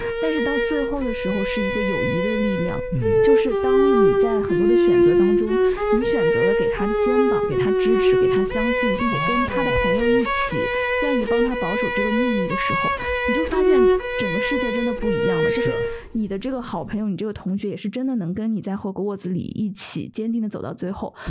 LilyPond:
\new Staff \with { instrumentName = "viola" } { \time 4/4 \tempo 4 = 120 ais'2 b'2~ | b'2 a'4 g'4~ | g'4 f'2 fis'8 gis'8 | ais'4. gis'4. fis'4~ |
fis'4 b'4 cis''4 b'4 | ais'8 cis''8 b'4. ais'8 b'4~ | b'4 cis''4 b'4 fis'4 | b'2 ais'2 | }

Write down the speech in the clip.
但是到最后的时候是一个友谊的力量，嗯，就是当你在很多的选择当中，你选择了给他肩膀，给他支持，给他相信，并且跟他的朋友一起愿意帮他保守这个秘密的时候，你就发现。整个世界真的不一样了，就是你的这个好朋友，你这个同学也是真的能跟你在霍格沃兹里一起坚定的走到最后，